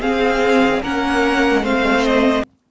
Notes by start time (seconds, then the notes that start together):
0.00 C4 G#4 F5
0.82 A#3 C#4 A#4 F#5
1.62 A3 C4 C5 F5
2.04 D#5